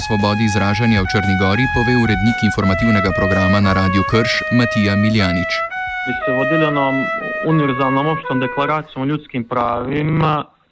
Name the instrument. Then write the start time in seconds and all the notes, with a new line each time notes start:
trumpet
0.00 G#5
1.04 F#5
1.53 G#5
2.04 F#5
2.60 E5
3.09 D#5
3.62 C#5
4.10 D#5
5.18 E5
5.70 F#5
6.20 D#5
6.72 E5
7.21 D#5
7.48 C#5
8.23 B4